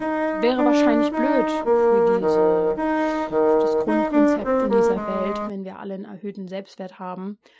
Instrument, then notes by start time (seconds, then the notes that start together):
bassoon
0.00 D#4
0.57 D4
1.11 D#4
1.64 A#3
2.20 D#3
2.76 D#4
3.30 D#3
3.86 D#4
4.11 D4
4.44 C4
4.69 A#3
4.94 G#3